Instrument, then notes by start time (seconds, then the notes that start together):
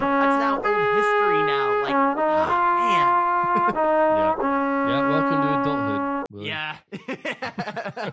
trombone
0.00 C#4
0.63 G#4
1.87 C#4
2.16 D#4
2.48 F4
3.74 D#4
4.40 C#4